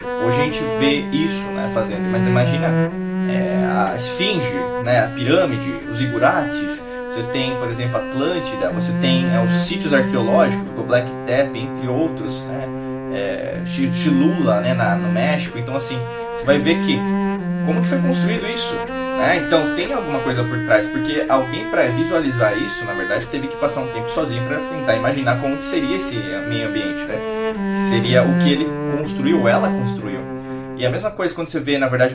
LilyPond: \new Staff \with { instrumentName = "cello" } { \time 4/4 \tempo 4 = 62 b8 a8 g4 fis8 e8 fis4 | b4 cis'4 d'4 b4 | c'4 f4 g4 c4~ | c2 f2 |
ais4 g4 f4 ais8 c'8 | d'8 ais8 dis'4 e'4 f'4 | ais4 c'4 cis'4 d'4 | a8 g8 f8 d8 g4 c4 | }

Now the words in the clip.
Hoje a gente vê isso, né, fazendo. Mas imagina é, a esfinge, né, a pirâmide, os igurates, você tem, por exemplo, Atlântida, você tem é, os sítios arqueológicos, Göbekli Tepe, entre outros, né? É, Chilula, né, na, no México. Então, assim, você vai ver que como que foi construído isso? Né? Então, tem alguma coisa por trás, porque alguém para visualizar isso, na verdade, teve que passar um tempo sozinho para tentar imaginar como que seria esse meio ambiente, né? Que seria o que ele construiu, ela construiu. E a mesma coisa quando você vê, na verdade,